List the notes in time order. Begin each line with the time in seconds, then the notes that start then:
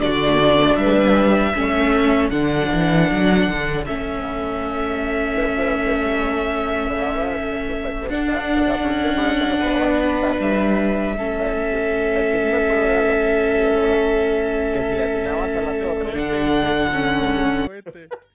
0.00 D3 D4 F#4 D5
0.75 G3 B4 E5
1.53 A3 C#4 A4
2.29 D3 D4 F#5
2.72 E3
3.10 F#3
3.47 D3
3.86 A3 C#4 E5
8.08 D4 F#5
8.82 C#4
9.60 B3 B4
10.38 G3 E5
11.14 A3 C#4 A4
16.13 D3 D4 F#5
16.92 C#4